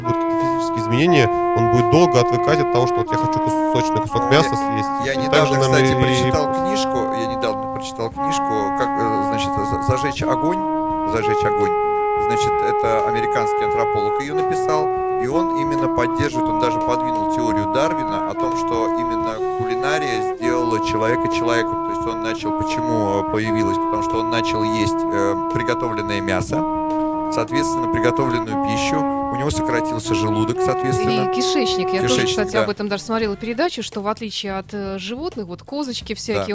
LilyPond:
\new Staff \with { instrumentName = "saxophone" } { \time 4/4 \tempo 4 = 59 e'4 f'2 dis'4 | cis'4 c'2. | cis'2 dis'4 gis'4~ | gis'2 fis'4 e'4 |
dis'2 e'4 fis'4 | e'2 dis'4 e'4~ | e'2 dis'4 e'4 | cis'4 dis'8 e'8 fis'2 | }